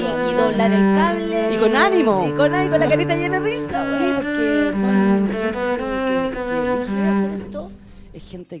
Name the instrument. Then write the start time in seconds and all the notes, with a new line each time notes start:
cello
0.00 B3
0.53 G3
1.07 A3
2.11 D3
3.72 C#4
4.22 D4
4.73 G3
5.32 A3
5.53 B3
5.79 C4
6.34 B3
6.86 G3